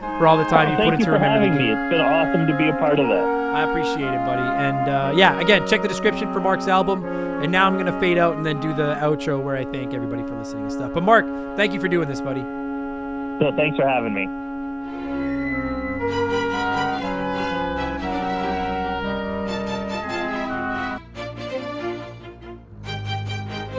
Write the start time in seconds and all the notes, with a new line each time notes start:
0.00 G#3 D#4 C5 G#5
0.49 F#5
0.98 C#3 C#4 G#4 F5
1.99 C#4
2.47 C4
2.98 A#3 A#4 F#5
3.99 G#3 F4 F5
5.00 F#3 A#4 D#5
6.00 C4 G#4
7.00 F3 C#4 C#5
7.52 F#3 D#5
8.00 G#3
8.49 C4
8.99 C#3 C#4 F5
15.02 C#4
15.50 C4
15.98 A#3 A#4
16.50 G#3 F#5
16.99 F#3 B4 G#5
17.49 F3
18.01 F#3 A#4 F#5
19.01 G3 D#5
20.00 G#3 C4 G#4
20.48 F#4